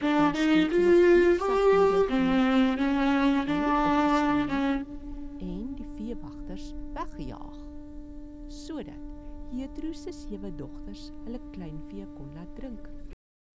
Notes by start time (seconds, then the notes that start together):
0.01 D4
0.34 D#4
0.70 F4
1.38 G4
2.09 C4
2.77 C#4
3.47 D4
4.48 C#4
4.82 D4